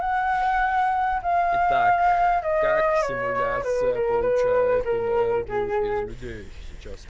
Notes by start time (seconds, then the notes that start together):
0.00 F#5
1.22 F5
2.42 D#5
3.02 C#5
3.63 B4
3.94 A#4
4.21 B4
4.84 A#4
5.48 G#4